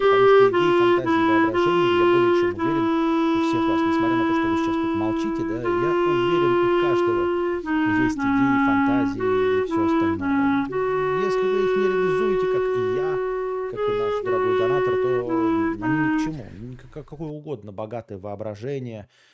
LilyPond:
\new Staff \with { instrumentName = "clarinet" } { \time 4/4 \tempo 4 = 118 g'4 f'4 e'4 f'4~ | f'4 e'2.~ | e'2. f'4~ | f'2. dis'4 |
cis'2 fis'4 e'4 | cis'4 fis'2.~ | fis'2. gis'4 | fis'2 e'4 dis'4 | }